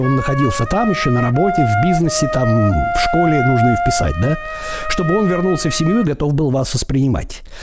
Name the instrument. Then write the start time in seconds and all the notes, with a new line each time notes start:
flute
0.02 C#5
0.65 D#5
1.33 F5
2.03 D#5
2.70 F5
4.04 D#5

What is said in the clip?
он находился там еще, на работе, в бизнесе, там, в школе, нужно и вписать, да, чтобы он вернулся в семью и готов был вас воспринимать.